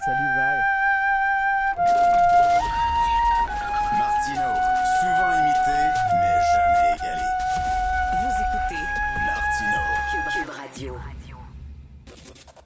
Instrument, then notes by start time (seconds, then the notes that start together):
flute
0.00 G5
1.75 F5
2.59 A#5
3.47 G#5
4.34 F#5
6.08 F5
6.97 F#5
8.69 G#5